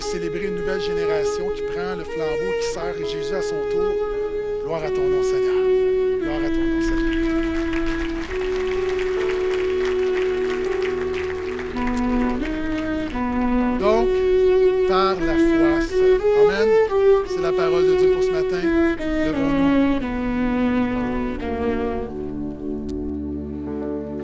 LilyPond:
\new Staff \with { instrumentName = "viola" } { \time 4/4 \tempo 4 = 87 gis'2. ais'4 | gis'2. fis'4~ | fis'4 e'2. | fis'1~ |
fis'4 b4 dis'4 b4 | fis'2 e'4 fis'8 gis'8 | a'8 g'8 fis'2 e'8 dis'8 | cis'4 b2 ais4 | }